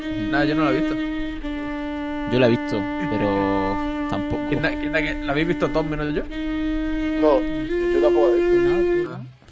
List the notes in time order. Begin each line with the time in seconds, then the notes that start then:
0.00 D#4
1.42 D4
6.29 D#4
7.69 F4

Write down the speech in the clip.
Nada, yo no lo he visto. Yo la he visto, pero tampoco. ¿Quién da- quién da que- ¿La habéis visto todos menos yo? No, yo, yo tampoco la he visto. No, tú no.